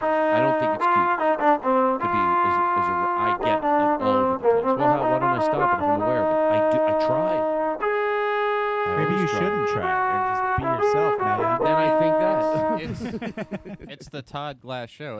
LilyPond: \new Staff \with { instrumentName = "trombone" } { \time 4/4 \tempo 4 = 150 dis'2 f'4 dis'8 d'8 | c'4 f'2.~ | f'8 dis'8 d'4 c'4 ais8 c'8 | d'8 dis'8 f'8 dis'8 f'8 d'8 dis'4~ |
dis'2.~ dis'8 gis'8~ | gis'1~ | gis'8 fis'2 e'8 gis'4 | fis'8 e'8 dis'2. | }